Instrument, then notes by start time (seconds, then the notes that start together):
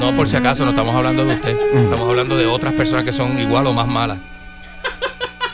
viola
0.00 C#4
0.30 B3
0.56 C#4
0.85 D#4
1.39 G#4
1.97 F#4
2.26 E4
2.55 D#4
3.09 C#4